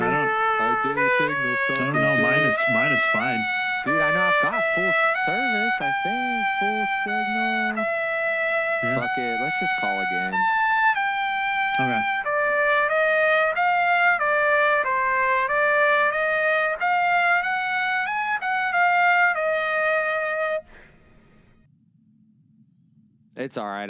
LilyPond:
\new Staff \with { instrumentName = "trumpet" } { \time 4/4 \tempo 4 = 93 a'4. b'8 cis''4 dis''4 | e''4 fis''4 d''4 e''4 | fis''4 g''2 fis''4 | e''2 fis''2 |
a''4 g''2 d''4 | dis''4 f''4 d''4 c''4 | d''4 dis''4 f''4 fis''4 | gis''8 fis''8 f''4 dis''2 | }